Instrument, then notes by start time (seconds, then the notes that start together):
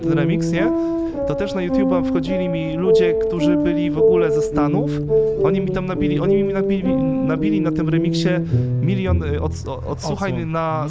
tuba
0.00 E3
0.55 E4
1.13 C#4
1.68 C4
2.27 C#4
2.83 A3
3.38 D4
3.95 A3
4.51 D3
5.08 A3
5.37 G3
5.65 F#3
5.94 D3
6.23 G3
6.83 C4
7.36 D#3
7.90 E3
8.51 B2
9.05 E2